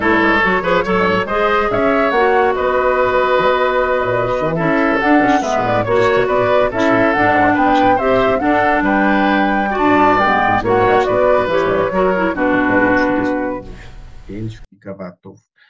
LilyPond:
<<
  \new Staff \with { instrumentName = "flute" } { \time 4/4 \tempo 4 = 141 cis''2. dis''4 | e''4 fis''4 dis''2~ | dis''2~ dis''8. e''4 fis''16~ | fis''8. e''8 d''8 cis''4 d''4 e''16~ |
e''8. fis''4 g''4 e''4 fis''16~ | fis''8. g''2~ g''16 a''4 | g''4 fis''4 d''4 cis''4~ | cis''4 b'2. | }
  \new Staff \with { instrumentName = "oboe" } { \time 4/4 a'4. b'8 cis''4 c''4 | cis''2 b'2~ | b'2~ b'8. a'4~ a'16~ | a'8. b'4 cis''4 b'4 a'16~ |
a'4.~ a'16 b'4 c''4 a'16~ | a'8. b'2 d''4~ d''16~ | d''4 cis''4 b'2 | ais'4 fis'2. | }
  \new Staff \with { instrumentName = "clarinet" } { \time 4/4 e'4 fis'8 gis'8 a'4 gis'4~ | gis'4 fis'2.~ | fis'2~ fis'8. e'4 d'16~ | d'16 cis'8 b4 fis'2 e'16~ |
e'8. d'2 g'4 d'16~ | d'2~ d'8. fis'4~ fis'16 | b4 fis'2 g'4 | fis'8 e'8 d'2. | }
  \new Staff \with { instrumentName = "bassoon" } { \time 4/4 a8 gis8 fis8 f8 fis4 gis4 | cis'4 ais4 b2~ | b2~ b8. cis'4 d'16~ | d'8. gis4 ais4 b4 cis'16~ |
cis'8. d'4 b4 c'4 d'16~ | d'8. g2~ g16 d'4 | gis4 ais4 b4 e4 | fis4 b,2. | }
>>